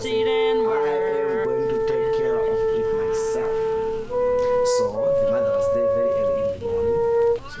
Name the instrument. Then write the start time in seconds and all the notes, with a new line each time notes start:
horn
0.00 A4
4.09 B4
4.94 C#5
6.61 A#4